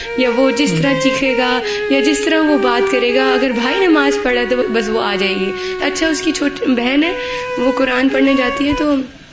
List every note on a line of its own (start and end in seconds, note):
0.02 0.81 A#4
0.81 1.22 C5
1.24 1.61 A#4
1.61 2.43 G#4
2.46 3.07 G4
3.07 3.47 G#4
3.49 3.87 A#4
3.87 4.28 G#4
4.29 7.02 F#4
7.02 8.04 B4
8.08 8.24 G#4
8.24 8.65 C#5
8.68 8.85 B4